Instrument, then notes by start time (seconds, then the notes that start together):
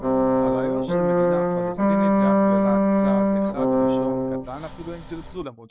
bassoon
0.00 C3
0.86 F3
1.77 G3
3.54 C3